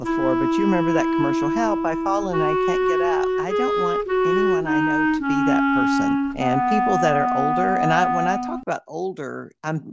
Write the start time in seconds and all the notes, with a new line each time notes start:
0.03 E4
2.30 F#4
3.46 G#4
4.05 F#4
4.62 D#4
5.19 C#4
6.36 B3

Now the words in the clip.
the floor, but you remember that commercial help, I fall and I can't get up. I don't want anyone I know to be that person. And people that are older, and I when I talk about older, I'm mm-hmm.